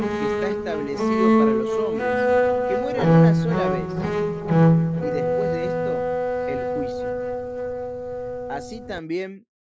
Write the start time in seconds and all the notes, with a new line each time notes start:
0.00 G#3
0.99 A3
1.99 B3
3.02 E3
3.52 F#3
4.02 G#3
4.49 E3
4.99 B3